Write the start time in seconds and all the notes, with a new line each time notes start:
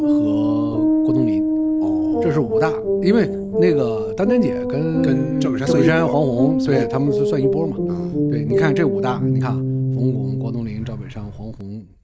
0.00 D4
0.73 D#4
2.13 A#3
2.48 A3
2.83 G3
3.52 A3
4.24 B3
4.93 C4
5.65 B3
6.36 C4
6.71 A#3
7.05 G#3
7.39 G3
7.77 F3
8.11 D3
8.49 G3
9.18 C3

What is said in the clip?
和郭冬临，哦，这是五大。因为哦。那个丹丹姐跟跟赵本山山、黄宏，对他们是算一波嘛。嗯。对，你看这五大，你看冯巩、郭冬临、赵本山、黄宏、